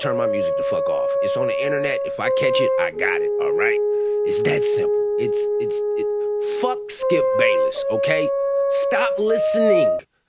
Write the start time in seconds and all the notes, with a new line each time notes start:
0.00 C#5
2.22 C5
2.93 G#4
6.99 C5
7.74 C#5
9.27 D#5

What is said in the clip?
turn my music the fuck off. It's on the internet. If I catch it, I got it. All right. It's that simple. It's it's it. Fuck Skip Bayless. Okay. Stop listening